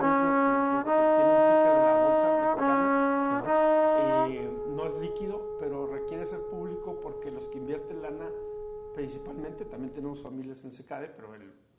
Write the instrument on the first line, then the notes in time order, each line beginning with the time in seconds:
trombone
0.00 C#4
0.85 D#4
2.58 C#4
3.44 D#4
4.29 G#4